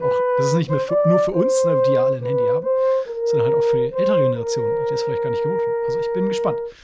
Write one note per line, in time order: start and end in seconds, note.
0.00 0.64 B4
0.68 0.88 C5
0.88 1.32 D5
1.32 2.19 C5
2.21 2.62 B4
2.62 3.05 C5
3.06 3.92 A#4
3.92 4.35 C5
4.35 6.74 A#4